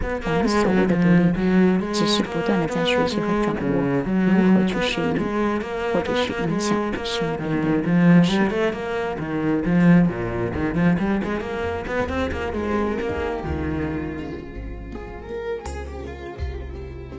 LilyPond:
\new Staff \with { instrumentName = "cello" } { \time 4/4 \tempo 4 = 134 b8 ais8 gis8 fis8 f4 fis4 | gis4 ais4 b4 gis4 | cis4 fis4. b8 ais8 gis8~ | gis8 ais4 b8 ais8 gis4 ais8~ |
ais8 dis4 f4 g8 a8 ais8~ | ais8 dis4 f4 ais,4 dis8 | f8 g8 gis8 ais4 b8 c'8 ais8 | gis4 ais4 dis2 | }